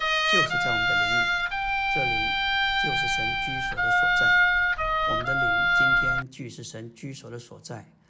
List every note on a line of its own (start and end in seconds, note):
0.00 0.48 D#5
0.49 1.49 F5
1.50 3.75 G5
3.76 4.76 F5
4.77 5.24 D#5
5.24 6.22 F5